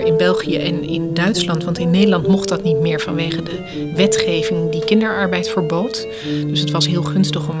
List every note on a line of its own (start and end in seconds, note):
0.00 0.43 A3
0.43 0.86 D3
0.86 1.30 E3
1.34 1.76 F3
1.76 1.96 B3
1.96 2.18 A3
2.22 2.62 G3
2.62 3.06 A3
3.06 3.25 D3
3.25 3.47 E3
3.51 3.71 F#3
3.71 3.93 D3
3.95 6.22 A3
6.22 7.53 D3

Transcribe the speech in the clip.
in België en in Duitsland. Want in Nederland mocht dat niet meer vanwege de wetgeving die kinderarbeid verbood. Dus het was heel gunstig om